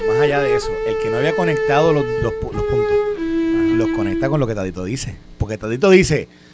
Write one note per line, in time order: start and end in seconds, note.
0.00 0.31 A4
0.32 0.61 G#4
0.61 2.49 A4
2.53 3.15 G#4
3.16 4.41 E4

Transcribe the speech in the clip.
Más allá de eso, el que no había conectado los, los, pu- los puntos, los conecta con lo que Tadito dice. Porque Tadito dice,